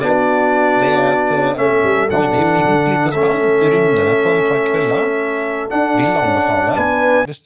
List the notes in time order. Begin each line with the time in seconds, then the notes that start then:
0.00 B3 D4 F#4 D5
1.55 A3 C#4 A4 E5
1.83 G3
2.09 F#3 D4 F#5
2.36 E3
2.64 D3
3.11 A3 C#4 E5
5.70 D4 F#5
6.24 C#4
6.74 B3 B4 G#5